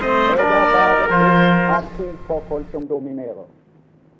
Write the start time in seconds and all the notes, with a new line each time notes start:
0.00 A3 C4 C5 D#5
0.36 A#3 D4 A#4 D5
0.73 D#4
1.09 F3 F4 C5